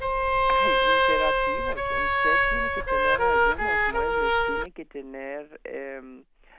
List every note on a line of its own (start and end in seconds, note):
0.00 1.75 C5
1.75 2.82 C#5
2.86 3.18 C5
3.18 3.54 A#4
3.57 3.93 G#4
3.93 4.65 A#4